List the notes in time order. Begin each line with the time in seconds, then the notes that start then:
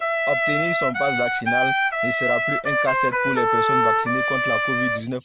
0.00 E5
0.94 F#5
1.45 G5
1.91 E5
2.64 D5
2.86 C5
3.11 B4
3.35 A4
4.05 D5